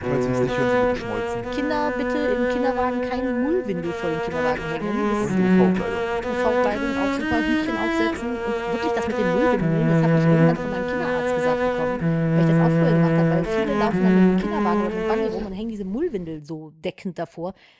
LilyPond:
\new Staff \with { instrumentName = "cello" } { \time 4/4 \tempo 4 = 125 b,4 b4 ais4 b4~ | b1 | ais4 b8 ais8 gis4 fis4 | ais4 b4 cis'4 dis'4 |
e'4 ais2 b4 | e2 b2~ | b4 e2. | a8 gis8 fis4 gis4 a4 | }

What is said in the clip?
Falls uns nicht hören, sind wir geschmolzen. Kinder bitte im Kinderwagen kein Mullwindel vor den Kinderwagen hängen. Das Und UV-Kleidung. UV-Kleidung auch super, Hütchen aufsetzen und wirklich das mit den Mullwindeln, das habe ich irgendwann von meinem Kinderarzt gesagt bekommen, weil ich das auch früher gemacht habe, weil viele laufen dann mit dem Kinderwagen oder mit dem Buggy rum und hängen diese Mullwindel so deckend davor.